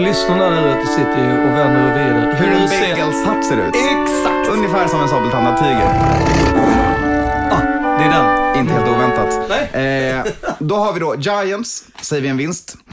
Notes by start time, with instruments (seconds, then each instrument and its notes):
0.00 bassoon C#4, clarinet F#4, oboe A4, flute E5
0.42 clarinet E4
0.83 bassoon D4, flute F#5
1.26 clarinet D4
2.45 flute G5
2.89 bassoon C#4, clarinet E4, flute A5
3.67 bassoon D4, clarinet F#4, oboe D5
4.11 oboe C5
4.53 bassoon D#4, oboe B4, flute A#5
5.35 clarinet E4, bassoon E4, flute G5
6.15 bassoon C#4, oboe A4, flute A5
6.55 flute G5
6.98 clarinet D4, bassoon D4, flute F#5
7.43 bassoon C#4
7.80 bassoon B3, oboe D5, flute G5
8.62 bassoon A3, clarinet F#4, oboe C#5, flute F#5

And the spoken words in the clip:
lyssnarna där ute sitter ju och vänder och vrider. hur en ser- bagelshatt ser ut. Exakt! Ungefär som en sabeltandad tiger. Det är den. Inte helt oväntat. Nej. Eh, då har vi då Giants, säger vi en vinst.